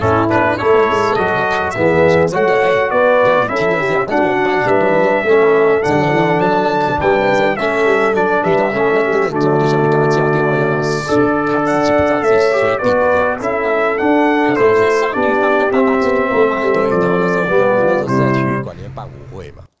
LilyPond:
<<
  \new Staff \with { instrumentName = "trumpet" } { \time 4/4 \tempo 4 = 103 a'8 b'8 cis''4 dis''4 e''4 | fis''4 d''4 e''4 fis''4 | e''2 fis''4 a''4 | g''4 e''4 d''8 e''4. |
d''1 | fis''4 e''4 d''4 e''4 | fis''4 c''4 d''4 e''4~ | e''4 d''2 c''4 | }
  \new Staff \with { instrumentName = "horn" } { \time 4/4 e'4 a'2 gis'4 | cis''4 b'4 a'8 g'8 fis'4 | b'4 a'2. | b'4 a'4. b'8 a'8 g'8 |
fis'2. a'4 | d''4 cis''4 b'4 a'4~ | a'2 g'2 | a'2 g'8 f'8 e'4 | }
  \new Staff \with { instrumentName = "trombone" } { \time 4/4 cis'8 d'8 e'4 fis'4 b4 | fis'2 e'4 d'4~ | d'4 cis'4 d'2~ | d'4 cis'4 d'4 cis'4 |
a2. a'4~ | a'4. g'8 fis'4 e'4 | d'4 e'4 d'4 c'4~ | c'2 b4 g4 | }
  \new Staff \with { instrumentName = "tuba" } { \time 4/4 a,4 a8 gis8 fis4 e4 | a4 b4 cis'4 d'4 | g4 a4 d8 e8 fis4 | g4 a8 g8 fis8 g8 a4 |
d2. d'4~ | d'4 a4 b4 cis'4 | d'4 a4 b4 c'8 b8 | a8 g8 f4 g4 c4 | }
>>